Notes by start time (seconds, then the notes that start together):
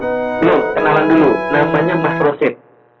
0.00 B3 D#4 B4 F#5
0.41 A3
0.73 G#3 E4 G#5
1.16 F#3
1.51 E3